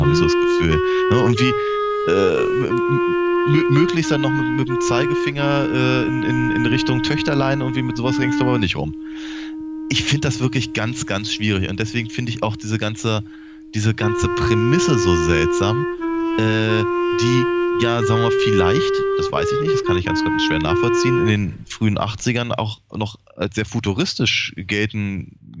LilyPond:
\new Staff \with { instrumentName = "clarinet" } { \time 4/4 \tempo 4 = 90 f'4 fis'4 gis'4. fis'8 | f'2 dis'4 f'4 | dis'1 | d'4 dis'2.~ |
dis'1~ | dis'4 f'2. | e'4 f'2 g'4~ | g'4 gis'8 g'16 f'16 dis'4 f'4 | }